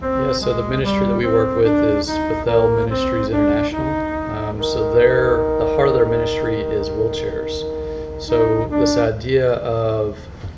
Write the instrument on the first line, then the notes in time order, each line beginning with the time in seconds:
bassoon
0.01 C4
0.40 G#3
0.83 G3
1.22 C4
1.63 D4
2.06 D#4
2.46 A#3
2.89 C4
3.30 D4
3.71 D#4
4.58 D#3
8.27 D#4
8.69 D4